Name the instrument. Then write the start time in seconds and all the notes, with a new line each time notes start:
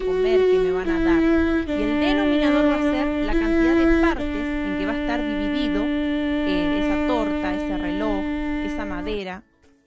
viola
0.00 F#4
0.84 E4
1.67 D4
3.31 E4
4.17 D4